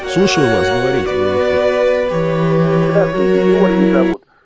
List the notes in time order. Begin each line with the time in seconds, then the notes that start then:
0.00 A#3 F#4 F#5
0.06 C#5
1.05 B3 B4 D5
2.08 E3 G4 C#5
3.12 F#3 F#4 A#4
3.66 E4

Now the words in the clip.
Слушаю вас, говорите, вы в эфире. Здравствуйте, Георгий зовут.